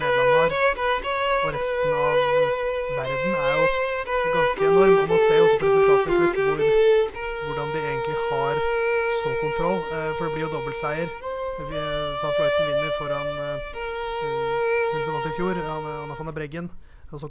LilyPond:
\new Staff \with { instrumentName = "violin" } { \time 4/4 \tempo 4 = 118 b'4 cis''8 b'8 cis''4 b'4~ | b'2 c''2 | b'4 g'4 a'4 g'4 | f'8 g'8 a'4 ais'2~ |
ais'1~ | ais'2 c''4 d''4~ | d''2. ais'4~ | ais'1 | }